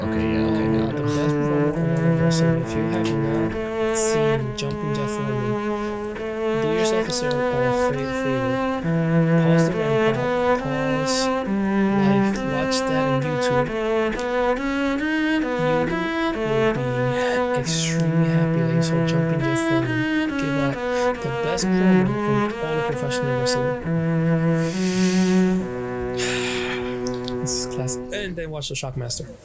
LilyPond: \new Staff \with { instrumentName = "cello" } { \time 4/4 \tempo 4 = 68 a,4 d4 e4 a,4 | a4 gis2 a4 | b4 c'4 e4 a8 b8 | c'4 g4 c'4 b8 a8 |
b8 cis'8 dis'8 b8 e'8 a8 b4 | e2 e'8 dis'8 cis'8 b8 | ais8 fis8 gis8 ais8 b4 e4 | fis4 b,2. | }